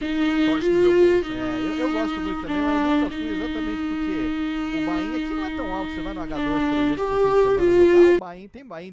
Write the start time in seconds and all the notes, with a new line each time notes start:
0.01 D#4
0.61 F4
1.22 D#4
2.47 D4
3.10 D#4
6.35 D4
6.97 G4
7.58 F4